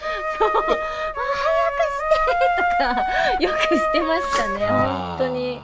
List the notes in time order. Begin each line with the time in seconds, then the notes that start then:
0.01 D#5
1.14 C#5
1.99 D#5
2.27 F5
2.82 F#5
3.44 D#5
4.00 C#5
4.58 D#5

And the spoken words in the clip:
そう、もう早くしてとかよくしてましたね、本当に。